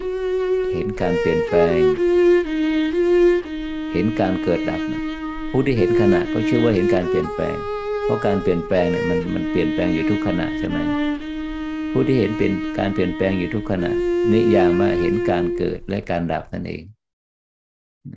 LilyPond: \new Staff \with { instrumentName = "viola" } { \time 4/4 \tempo 4 = 122 fis'2 ais'4 gis'8 fis'8 | f'4 dis'4 f'4 dis'4~ | dis'2.~ dis'8. f'16~ | f'8. dis'4 f'8 fis'8 gis'4~ gis'16~ |
gis'4.~ gis'16 ais'4 dis'4~ dis'16~ | dis'4.~ dis'16 d'4 dis'4~ dis'16~ | dis'1 | f'1 | }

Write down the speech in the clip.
เห็นการเปลี่ยนแปลงเห็นการเกิดดับนะผู้ที่เห็นขณะก็ชื่อว่าเห็นการเปลี่ยนแปลงเพราะการเปลี่ยนแปลงเนี่ยมันมันเปลี่ยนแปลงอยู่ทุกขณะใช่ไหมผู้ที่เห็นเป็นการเปลี่ยนแปลงอยู่ทุกขณะนิยามว่าเห็นการเกิดและการดับนั่นเอง